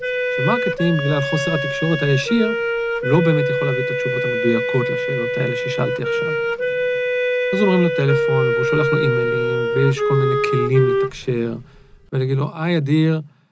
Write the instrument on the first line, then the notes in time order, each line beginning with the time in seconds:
clarinet
0.00 B4
0.77 C#5
2.26 A#4
3.01 B4
6.01 A#4
6.58 B4
8.06 A#4
9.96 G#4
10.71 G4